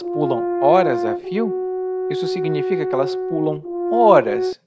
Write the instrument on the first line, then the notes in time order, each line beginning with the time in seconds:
horn
0.00 F4
1.23 F#4
3.63 F4
4.23 F#4